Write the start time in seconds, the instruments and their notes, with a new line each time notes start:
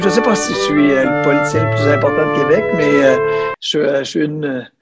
0.00 tuba D4, trombone F#4, horn A4, trumpet D5
0.50 tuba G3, trombone G4, horn B4
0.75 horn C#5, trumpet E5
1.00 tuba D3, trombone A4, horn D5, trumpet F5
1.51 tuba A2, horn C#5, trumpet E5
1.79 trombone G4
2.03 tuba D3, trombone F4, horn A4, trumpet D5
2.52 tuba G#3, trombone E4, horn B4, trumpet E5
3.03 tuba A3, horn A4, trumpet C5